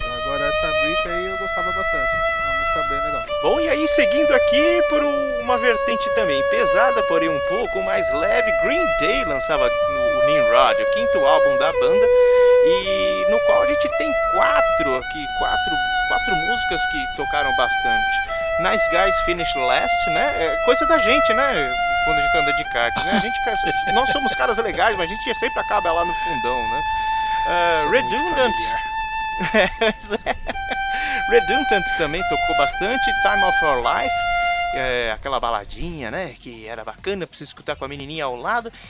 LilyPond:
\new Staff \with { instrumentName = "violin" } { \time 4/4 \tempo 4 = 55 dis''4 e''2 d''4~ | d''4 cis''2 e''4~ | e''8. d''4 cis''4 b'4 d''16~ | d''8. e''4 fis''2 g''16~ |
g''8. e''4 f''4 e''4 f''16~ | f''8. g''2 a''4~ a''16~ | a''1 | g''4. f''8 g''4 f''4 | }